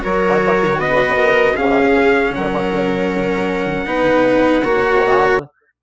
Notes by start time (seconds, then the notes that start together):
0.00 F#3 F#4 A#4 C#5
0.77 B3 B4 D#5
1.16 A#4
1.55 C#4 G#4 F5
2.34 F#3 A#4 F#5
3.85 B3 D#4 B4
4.63 A#3 F#4 C#5